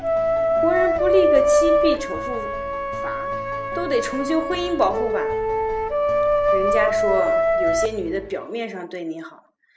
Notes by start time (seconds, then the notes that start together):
0.00 E5
0.98 D5
1.98 C#5
4.91 A4
5.90 D5
6.87 E5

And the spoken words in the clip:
国人不立个妻避丑妇法，都得重修婚姻保护法。人家说有些女的表面上对你好，